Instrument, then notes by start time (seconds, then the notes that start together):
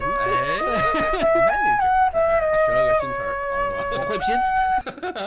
flute
0.00 C#5
0.57 D#5
1.20 E5
1.49 G#5
1.79 F#5
2.13 E5
2.40 D#5
2.99 C#5
4.19 F#5